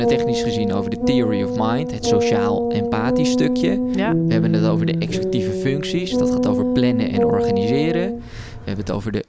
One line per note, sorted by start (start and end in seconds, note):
0.00 1.00 A#3
1.00 2.02 B3
2.03 3.04 A#3
3.04 4.04 B3
4.04 5.06 E3
5.10 6.10 F#3
6.10 7.12 B3
7.14 8.16 A#3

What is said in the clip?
het technisch gezien over de theory of mind, het sociaal-empathisch stukje. ja. We hebben het over de executieve functies. Dat gaat over plannen en organiseren. We hebben het over de